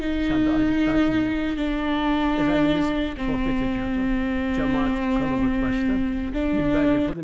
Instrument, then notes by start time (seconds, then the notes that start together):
viola
0.00 D#4
1.56 D4
3.17 C4
6.33 D4